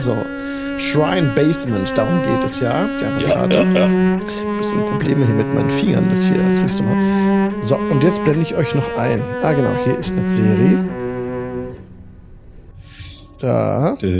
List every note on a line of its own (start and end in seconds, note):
0.00 1.67 C#4
1.69 2.51 C4
2.51 3.34 C#4
3.36 4.18 F#3
4.18 5.02 G#3
5.03 5.85 C#3
5.85 6.68 F#3
6.70 7.50 G3
7.50 8.34 G#3
8.34 9.17 A#3
9.17 10.01 B3
10.05 10.88 F#3
10.88 11.71 B2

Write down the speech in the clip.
So, Shrine Basement, darum geht es ja. Die andere ja, Karte. Ja, ja. Bisschen Probleme hier mit meinen Fingern, das hier alles richtig zu machen. So, und jetzt blende ich euch noch ein. Ah, genau, hier ist eine Serie. Da.